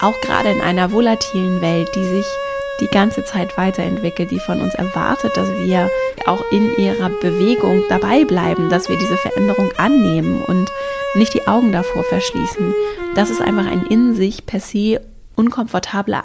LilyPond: \new Staff \with { instrumentName = "violin" } { \time 4/4 \tempo 4 = 134 c''2 cis''2~ | cis''1~ | cis''4.~ cis''16 dis''4 cis''4~ cis''16~ | cis''8. c''4 ais'2 gis'16~ |
gis'2~ gis'8. fis'4 cis''16~ | cis''8. b'4 dis''4 cis''4~ cis''16~ | cis''2~ cis''16 b'4~ b'16 ais'8 | gis'4 f'2. | }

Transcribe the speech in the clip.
auch gerade in einer volatilen Welt, die sich die ganze Zeit weiterentwickelt, die von uns erwartet, dass wir auch in ihrer Bewegung dabei bleiben, dass wir diese Veränderung annehmen und nicht die Augen davor verschließen. Das ist einfach ein in sich per se unkomfortabler